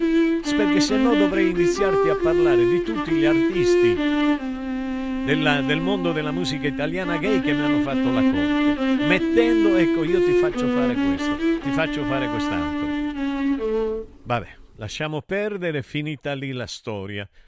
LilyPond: \new Staff \with { instrumentName = "viola" } { \time 4/4 \tempo 4 = 137 e'4 d'4 c'8 d'8 e'8 f'8 | g'4 f'4. e'16 d'16 e'4 | f'4 d'4 c'2~ | c'1 |
d'8 c'8 d'4 c'4 d'4 | c'8 d'8 e'2 f'4 | b4 cis'8 d'8 e'8 cis'8 d'4~ | d'2 cis'4 a4 | }